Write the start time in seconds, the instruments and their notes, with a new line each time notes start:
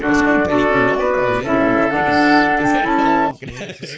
0.00 bassoon D3, clarinet D4, oboe F#4, flute D5
0.47 bassoon D4, clarinet F#4, oboe A4
0.69 bassoon C#4
0.99 bassoon B3, oboe B4
1.42 bassoon C#4, clarinet E4, oboe A4, flute E5
1.90 bassoon D4, clarinet D4, flute F#5
2.63 flute G5
2.80 bassoon C#4, clarinet E4, flute A5